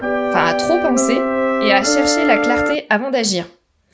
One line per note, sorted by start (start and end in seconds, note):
0.00 0.91 B3
0.00 1.83 G4
0.00 0.92 D5
0.00 0.93 G5
0.91 1.83 C4
0.91 1.83 C5
0.91 1.82 E5
1.82 2.75 D4
1.82 2.75 A4
1.82 2.75 D5
1.82 2.75 F5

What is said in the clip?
enfin à trop penser, et à chercher la clarté avant d'agir.